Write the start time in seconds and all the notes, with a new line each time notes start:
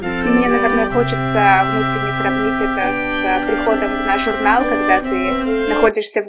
0.00 F3 C4 A4 F5
0.25 D5
0.46 G3 B3 G4
0.89 C3 C4 E5
2.25 C4
2.79 B3 D4 G5
3.46 F5
3.67 C4 E5
4.13 C4
4.58 B3 D4 D5
5.02 C4 E5
5.27 B3
5.45 A3 C5 F5
5.67 D4